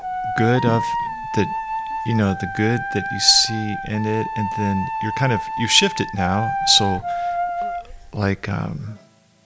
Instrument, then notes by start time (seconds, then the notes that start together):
flute
0.00 F#5
0.54 A#5
1.08 A5
2.23 G5
3.92 A5
6.15 G5
7.00 F5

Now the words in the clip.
good of that? You know, the good that you see in it, and then you're kind of you shift it now. So, like, um,